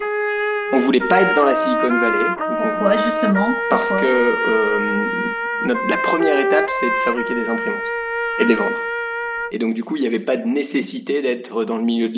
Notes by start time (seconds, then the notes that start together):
0.00 G#4
1.00 A#4
1.42 D#4
1.89 F4
2.39 D#4
3.33 A#4
5.73 C5
6.19 G4
6.67 C5
7.16 A#4